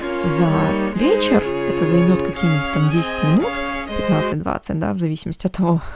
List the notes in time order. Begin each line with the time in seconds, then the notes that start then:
0.00 A#3 C#4 F4 C#5
0.46 G3 A#3 D#4
0.92 G#3 D#4 G#4 C5
1.40 C#3 F4 C#5
2.32 C#4 G#4 C#5 F5
2.79 F#5
2.89 C4 D#5 G#5
3.40 C#4 C#5 F5
3.86 G#3 C5 D#5
4.11 F#4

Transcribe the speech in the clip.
за вечер. Это займет какие-нибудь там 10 минут, 15-20, да, в зависимости от того,